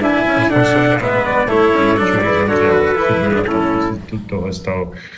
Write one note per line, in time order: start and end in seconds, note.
0.00 0.25 D4
0.00 0.50 E4
0.00 0.49 E5
0.00 0.50 G#5
0.26 0.47 C#4
0.47 0.96 D4
0.47 1.00 D4
0.47 0.98 A4
0.47 0.99 F#5
0.99 1.46 G#3
0.99 1.47 B3
0.99 1.48 B4
0.99 1.25 E5
1.25 1.49 D5
1.46 1.70 A3
1.46 1.96 E4
1.46 2.22 A4
1.46 1.99 C#5
1.73 1.98 C#4
1.96 2.23 F#3
1.96 2.21 D4
1.96 2.47 D5
2.21 2.46 E3
2.21 2.46 E4
2.21 2.48 G#4
2.46 2.95 D3
2.46 2.95 F#4
2.46 3.21 A4
2.46 2.70 C#5
2.70 3.44 B4
2.95 3.44 E3
2.95 3.32 E4
3.22 3.46 G#4
3.33 3.45 D4
3.45 3.94 A2
3.45 3.96 C#4
3.45 3.96 E4
3.45 3.95 A4